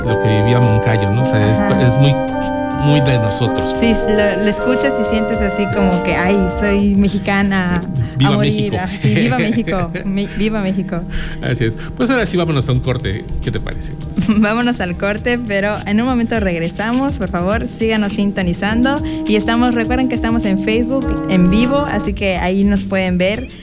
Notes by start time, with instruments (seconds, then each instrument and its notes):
0.00 tuba G3, trombone D4, horn B4
0.07 trumpet G5
1.16 tuba C4, trombone D#4, horn C5
2.30 trombone D4, horn D5
2.85 tuba B3
3.42 tuba C4, trombone D#4, horn G4
3.99 tuba A#3
4.55 tuba G#3, horn C5, trumpet F5
5.69 tuba A#3, trombone D4, horn A#4
6.78 tuba D#3, trumpet G5
6.84 trombone D#4
18.74 tuba D#4
20.98 tuba D#3, trombone C#4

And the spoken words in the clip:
lo que vivía Moncayo, ¿no? O sea, es, es muy muy de nosotros. Sí, pues. lo, escuchas y sientes así como que, ay, soy mexicana. Viva México. viva México. viva México. Así es. Pues ahora sí, vámonos a un corte. ¿Qué te parece? vámonos al corte, pero en un momento regresamos. Por favor, síganos sintonizando. Y estamos, recuerden que estamos en Facebook en vivo, así que ahí nos pueden ver